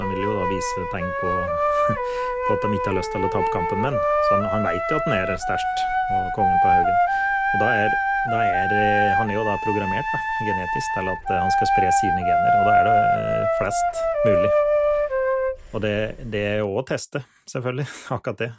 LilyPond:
\new Staff \with { instrumentName = "flute" } { \time 4/4 \tempo 4 = 123 b'2 cis''4 d''4 | b'2 a'2 | d''4 e''2 fis''4~ | fis''4 g''4 f''8 g''4.~ |
g''4 f''8 g''4. a''4~ | a''2. g''4~ | g''4 f''2 e''4 | f''8 e''8 d''2 c''4 | }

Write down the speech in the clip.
De vil jo da vise tegn på, på at de ikke har lyst til å ta opp kampen med han. Så han, han vet jo at han er sterkt, og kongen på Haugen. Og da er, da er eh, Han er jo da programmert da, genetisk til at eh, han skal spre sine gener, og da er det eh, flest mulig. Og det, det er jo å teste, selvfølgelig, akkurat det.